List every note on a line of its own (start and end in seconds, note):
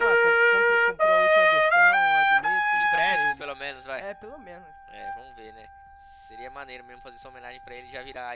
0.00 0.94 A#4
0.99 1.70 D#5
1.70 1.92 F5
1.92 2.40 G5
2.43 3.36 G#5
3.36 8.16 G5